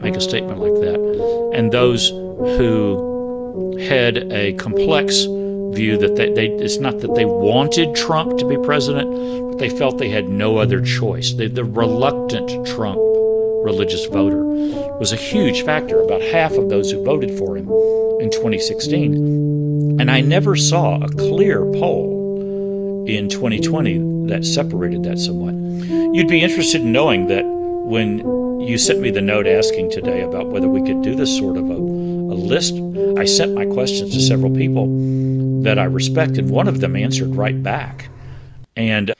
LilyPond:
\new Staff \with { instrumentName = "tuba" } { \time 4/4 \tempo 4 = 51 fis8 gis8 ais8 fis8 b4 fis4 | g4 gis4 ais4 b4~ | b4 b,4 b4 a4 | d'8 cis'8 b8 a8 g4 a4 |
d2 g2 | e4 f4 e'4 f'4 | b8 g8 a8 b8 c'4 f4 | g4 c2. | }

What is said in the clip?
make a statement like that, and those who had a complex view that they, they it's not that they wanted Trump to be president, but they felt they had no other choice. They, the reluctant Trump religious voter was a huge factor. About half of those who voted for him in 2016, and I never saw a clear poll in 2020 that separated that somewhat. You'd be interested in knowing that when you sent me the note asking today about whether we could do this sort of a, a list, I sent my questions to several people that I respect, and one of them answered right back. And